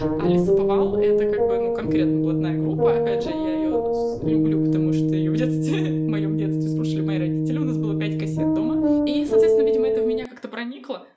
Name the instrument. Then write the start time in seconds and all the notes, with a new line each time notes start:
tuba
0.00 D#3
0.23 F3
0.45 G3
0.90 G#3
1.37 A#3
1.84 D#3
2.78 A#3
3.25 D#4
3.71 A#3
4.22 D#3
8.36 D#4
8.81 D4
9.29 A3